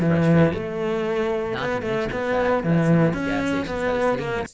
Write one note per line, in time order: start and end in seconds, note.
0.00 0.53 E3
0.53 1.58 A3
1.58 1.82 B3
1.82 2.08 A3
2.12 2.63 B3
2.63 3.13 E3
3.13 3.66 C#4
3.66 4.18 B3
4.18 4.45 A#3